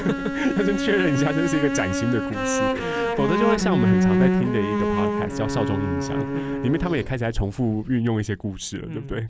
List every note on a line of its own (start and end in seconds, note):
0.00 2.32 C#4
2.33 2.75 C4
2.78 3.17 A#3
3.17 3.59 G#3
3.60 4.44 F#3
4.44 5.27 G#3
5.27 6.96 C#3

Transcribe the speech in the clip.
要先确认一下，这是一个崭新的故事，否则就会像我们很常在听的一个 podcast 叫《少中印象》，里面他们也开始在重复运用一些故事了，对不对？